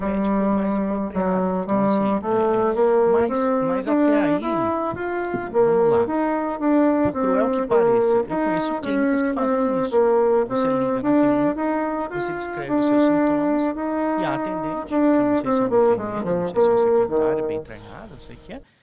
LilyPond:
\new Staff \with { instrumentName = "bassoon" } { \time 4/4 \tempo 4 = 109 g2 fis4 g4 | a4 ais4 c'4 d'4 | e'4 f'4 ais4 dis'4 | d'4 c'4 ais4 dis'4 |
cis'4 c'4 ais4 c'4 | d'4 dis'4 f'4 d'4~ | d'4 dis'2 d'4 | c'8 ais8 gis8 f8 ais4 dis4 | }